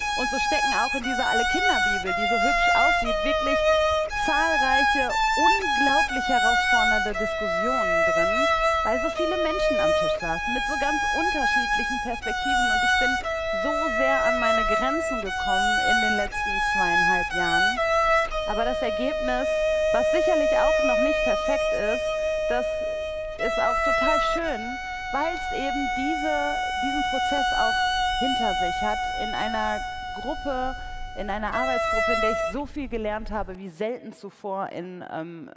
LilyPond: \new Staff \with { instrumentName = "violin" } { \time 4/4 \tempo 4 = 59 gis''4 fis''4 f''4 dis''4 | gis''4 a''8 gis''8 fis''4 e''4~ | e''4 dis''4 gis''2 | fis''4 e''2 fis''4 |
gis''4 fis''8 e''8 dis''2~ | dis''2. e''4 | fis''1~ | fis''2. e''4 | }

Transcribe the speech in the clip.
Und so stecken auch in dieser Alle Kinderbibel, die so hübsch aussieht, wirklich zahlreiche, unglaublich herausfordernde Diskussionen drin, weil so viele Menschen am Tisch saßen mit so ganz unterschiedlichen Perspektiven. Und ich bin so sehr an meine Grenzen gekommen in den letzten zweieinhalb Jahren. Aber das Ergebnis, was sicherlich auch noch nicht perfekt ist, das ist auch total schön, weil es eben diese, diesen Prozess auch hinter sich hat in einer Gruppe, in einer Arbeitsgruppe, in der ich so viel gelernt habe wie selten zuvor in ähm,